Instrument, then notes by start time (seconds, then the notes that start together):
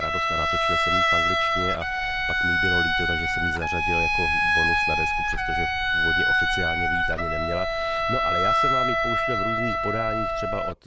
oboe
0.00 E5
1.80 F#5
3.61 G#5
5.37 F#5
7.16 E5